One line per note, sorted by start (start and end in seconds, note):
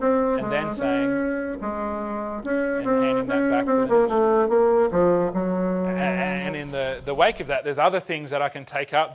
0.00 0.40 C4
0.40 0.76 G#3
0.76 1.58 C#4
1.61 2.43 G#3
2.44 2.83 C#4
2.83 3.24 C4
3.27 3.66 C#4
3.66 3.86 C4
3.89 4.08 A#3
4.08 4.48 A3
4.48 4.89 A#3
4.91 5.32 F3
5.33 6.56 F#3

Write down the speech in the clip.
and then saying, and handing that back for the next year. And in the, the wake of that, there's other things that I can take up